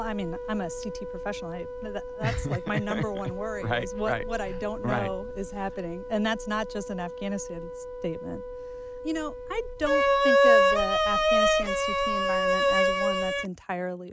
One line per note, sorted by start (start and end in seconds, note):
0.00 9.85 B4
9.86 10.75 C#5
10.75 11.65 D#5
11.65 13.45 C#5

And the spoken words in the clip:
I mean, I'm a CT professional. I, that, that's like my number one worry Right, is what, right. what I don't Right. know is happening. And that's not just an Afghanistan statement. You know, I don't think of the Afghanistan CT environment as one that's entirely